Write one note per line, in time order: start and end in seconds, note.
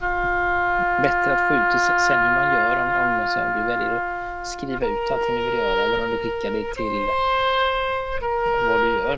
0.00 4.81 F4
4.81 6.74 A#4
6.76 8.21 C5
8.21 9.16 A#4